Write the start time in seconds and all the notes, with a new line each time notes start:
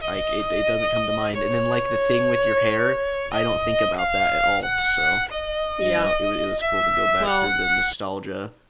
0.00 D#5
1.34 C#5
3.31 D#5
3.97 F5
4.62 F#5
5.30 D#5
6.61 E5
7.27 F#5